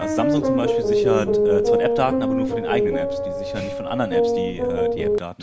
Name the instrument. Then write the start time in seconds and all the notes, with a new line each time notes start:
tuba
0.00 D#4
0.19 D4
0.42 C4
0.64 A#3
0.82 G#3
1.01 G3
1.26 G#3
1.63 A#3
2.08 C4
2.50 A#3
2.67 G#3
2.90 C#4
4.11 A#3
4.58 B3
4.76 A#3
4.98 G#3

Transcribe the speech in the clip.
Also Samsung zum Beispiel sichert äh, zwar App-Daten, aber nur von den eigenen Apps. Die sichern nicht von anderen Apps die, äh, die App-Daten.